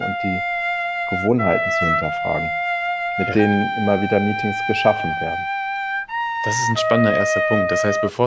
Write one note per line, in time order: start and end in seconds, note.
0.00 1.32 F5
1.38 2.02 E5
2.02 3.36 F5
3.37 6.07 G5
6.08 6.75 A#5
6.75 8.09 D#5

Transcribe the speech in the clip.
und die Gewohnheiten zu hinterfragen, mit ja. denen immer wieder Meetings geschaffen werden. Das ist ein spannender erster Punkt. Das heißt, bevor